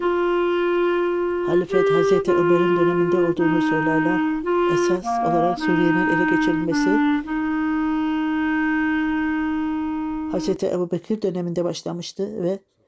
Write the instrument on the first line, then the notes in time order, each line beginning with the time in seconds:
clarinet
0.00 F4
1.69 G4
2.24 F4
3.35 D#4
4.43 F4
5.02 A#3
5.57 D#4
6.67 D4
7.23 D#4